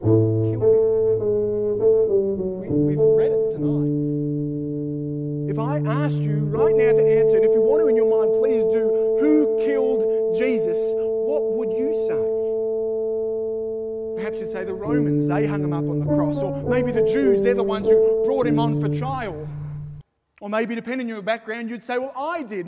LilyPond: \new Staff \with { instrumentName = "tuba" } { \time 4/4 \tempo 4 = 101 a,4 a4 gis4 a8 g8 | fis8 d8 a4 d2~ | d2. a4~ | a1~ |
a1~ | a1~ | a4 d2 d'8 cis'8 | b8 a8 g4 a4 d4 | }